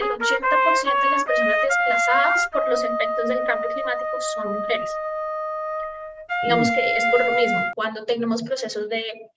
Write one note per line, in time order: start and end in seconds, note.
0.00 0.18 G#4
0.20 0.41 A#4
0.42 0.84 C5
0.84 1.26 C#5
1.26 1.68 D#5
1.68 2.52 F5
2.52 6.28 D#5
6.28 7.73 F5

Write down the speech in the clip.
el 80% de las personas desplazadas por los efectos del cambio climático son mujeres. Digamos mm. que es por lo mismo, cuando tenemos procesos de